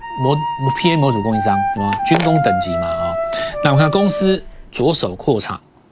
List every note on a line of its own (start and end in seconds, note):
0.00 1.31 A#5
1.31 1.75 G5
1.76 1.98 A5
1.98 2.20 G5
2.21 2.64 F5
2.64 3.52 E5
3.52 4.40 D5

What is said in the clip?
模 PA 模组供应商，对吗？军工等级嘛，哦，那我们看公司着手扩厂，